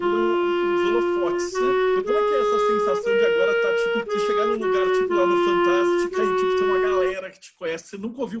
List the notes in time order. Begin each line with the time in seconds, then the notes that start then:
0.00 F4
1.51 F#4
2.03 G#4
3.02 A#4
4.06 G#4
4.59 F#4
5.07 F4
6.10 F#4